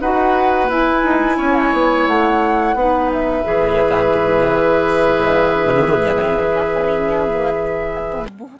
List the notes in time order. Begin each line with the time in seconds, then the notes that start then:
0.00 D#4 F#4 B4 F#5
0.69 E4 G#5
1.03 D#4
1.36 C#4 C#5
1.72 B3
2.07 A3 F#5
2.74 B3 D#4 B4
3.12 E5
3.43 E3 G#4